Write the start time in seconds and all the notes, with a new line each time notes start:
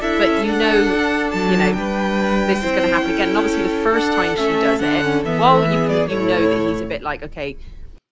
0.00 D4 E4 A4 E5
0.24 C#4
0.44 D4 F#5
1.30 F#3 A5
1.72 G3 B4 G5
2.61 C4 E4 C5
3.02 C#4 A4
3.91 D4 F#5
4.36 A3 C#4 E5
4.79 D3 D4 F#5
5.02 C#4
5.24 E3 B3 E5
5.47 A3
5.67 B3 G#4
5.88 D5
6.08 A2 A3 E4 C#5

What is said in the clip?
but you know, you know, this is going to happen again. And obviously, the first time she does it, well, you can you know that he's a bit like, okay,